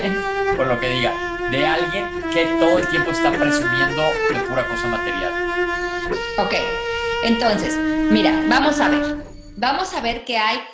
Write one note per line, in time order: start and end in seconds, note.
0.00 0.56 G4
0.56 2.21 F4
2.21 2.77 E4
2.80 3.05 F4
3.05 3.33 E4
3.36 3.62 D4
3.62 3.89 F4
3.89 4.17 A#4
4.17 4.31 A4
4.33 4.44 G4
4.44 6.11 F4
6.12 7.51 A#4
7.52 8.63 D#4
8.65 9.20 D4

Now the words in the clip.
con lo que diga. De alguien que todo el tiempo está presumiendo de pura cosa material. Ok, entonces, mira, vamos a ver. Vamos a ver que hay